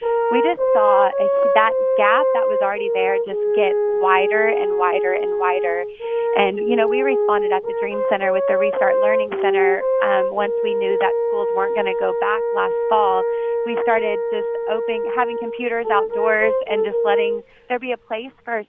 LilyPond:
\new Staff \with { instrumentName = "horn" } { \time 4/4 \tempo 4 = 110 ais'4 c''4 cis''4 c''4~ | c''4 ais'4 gis'2~ | gis'2. ais'4 | gis'2 ais'8 c''8 cis''4 |
c''4 g'4 c''4 ais'4~ | ais'1~ | ais'1~ | ais'4 a'8 ais'8 c''8 a'8 ais'4 | }